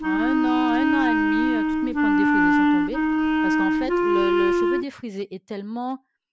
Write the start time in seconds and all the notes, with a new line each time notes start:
0.00 D#4
1.93 D4
2.90 D#4
3.86 F4